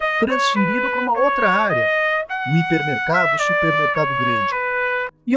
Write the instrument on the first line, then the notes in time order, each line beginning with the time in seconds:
trumpet
0.00 D#5
0.29 C#5
0.55 B4
1.14 C#5
1.68 D#5
2.29 F#5
3.13 E5
3.38 D5
3.95 C#5
4.51 B4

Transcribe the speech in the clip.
transferido para uma outra área, o hipermercado, o supermercado grande. E